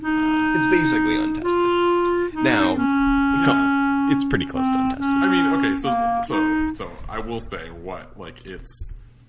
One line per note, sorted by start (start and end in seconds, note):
0.00 1.41 D#4
1.41 2.29 F4
2.32 2.73 D#4
2.73 4.50 C#4
4.51 4.95 C4
4.97 5.81 C#4
5.81 6.25 A#3
6.28 6.72 D#4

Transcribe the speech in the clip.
It's basically untested. Now, it you co- know. it's pretty close to untested. I mean, okay, so so so I will say what like it's